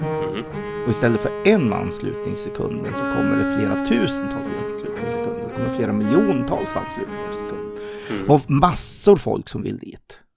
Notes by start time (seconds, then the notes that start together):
0.00 D#3
0.53 G#3
2.90 C#4
4.45 G#3
4.98 A#3
5.51 C4
6.02 C#4
6.57 D#4
7.06 G#3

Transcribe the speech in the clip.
Mm. Och istället för en anslutning i sekunden så kommer det flera tusentals anslutningar i sekunden. Det kommer flera miljontals anslutningar i sekunden. Mm. Och massor folk som vill dit.